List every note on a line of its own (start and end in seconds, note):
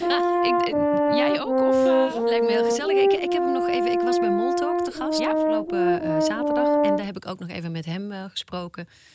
0.01 0.71 F4
0.71 1.41 D4
1.41 2.10 C4
2.10 2.81 A#3
2.82 3.17 G4
3.17 4.93 F4
4.94 5.65 D#4
5.67 5.98 F4
5.98 6.33 D#4
6.33 7.04 D4